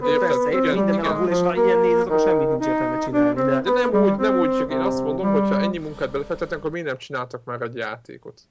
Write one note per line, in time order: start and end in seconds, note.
0.00 0.51 B3
0.51 0.74 C4
0.74 1.00 G3
1.03 1.28 G#3
1.28 1.54 F3
1.54 2.07 A#3
2.08 2.59 D#3
2.59 3.11 D#4
3.11 3.35 D4
3.35 3.61 C4
3.65 3.91 B3
3.92 4.17 G3
4.17 4.67 C4
4.67 5.19 C3
5.22 5.74 G3